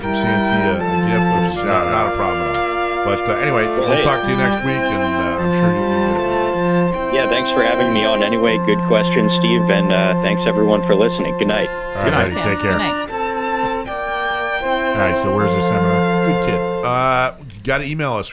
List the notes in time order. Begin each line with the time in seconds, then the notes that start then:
0.00 G3 E4 A#4 G5
0.76 F3 F4 A4 A5
1.54 A#3 D5 F5
3.44 A3
3.85 A#3 G5
4.22 G3
4.59 C4 E4 C5
5.37 F3 F4 A5
5.76 G3
6.17 A3
6.54 F3
6.93 C4 E4 G5
8.45 F3 F4 A5
11.53 F4
12.29 D4 D5 A#5
13.08 C4 A4 A5
13.85 A#3 D5 G5
14.60 C4 E4 C5
15.38 F3 A4 F5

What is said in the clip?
from Santee a, a gift, which is not, not a problem at all. But uh, anyway, Well, we'll hey. talk to you next week, and uh, I'm sure you, you'll get it right next week. Yeah, thanks for having me on. Anyway, good question, Steve, and uh, thanks everyone for listening. Good night. All right, buddy. Sam, Take care. Good night. All right. So where's the seminar? Good kid. Uh, you got to email us.